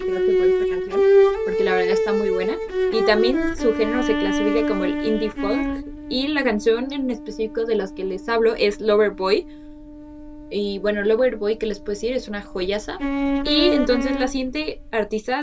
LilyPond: \new Staff \with { instrumentName = "viola" } { \time 4/4 \tempo 4 = 134 fis'2 g'4 a'4~ | a'2 fis'8 g'8 fis'8 e'8 | d'1 | cis'4 d'2.~ |
d'1~ | d'1~ | d'1~ | d'4 cis'4 d'4 cis'4 | }